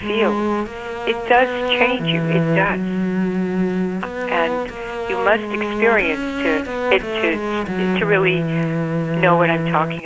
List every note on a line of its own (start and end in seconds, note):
0.02 0.66 G#3
0.66 1.33 A#3
1.34 1.98 B3
1.98 2.65 E3
2.68 4.01 F#3
4.02 4.68 B3
4.68 5.32 A#3
5.32 5.99 G#3
6.01 6.65 C#4
6.65 6.98 B3
7.01 7.32 A3
7.32 7.66 G#3
7.67 7.99 F#3
7.99 9.99 E3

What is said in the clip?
feels. It does change you. It does. And you must experience to it to to really know what I'm talking